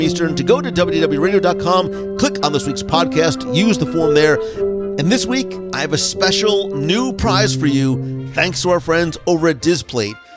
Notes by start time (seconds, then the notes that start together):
0.00 F3
0.81 G3
2.91 C4
3.44 B3
4.00 A3
4.55 G3
5.06 F#3
6.15 G3
7.23 C3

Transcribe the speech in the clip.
Eastern to go to wdwradio.com, click on this week's podcast, use the form there. And this week, I have a special new prize for you, thanks to our friends over at Displate,